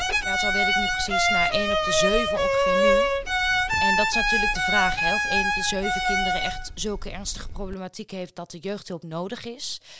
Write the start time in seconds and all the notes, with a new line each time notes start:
0.00 F#5
0.12 G#5
0.22 F#5
1.09 F5
1.51 D#5
2.36 C#5
3.26 F#5
3.69 A5
4.12 G#5
4.55 F#5
4.96 G#5
5.81 F#5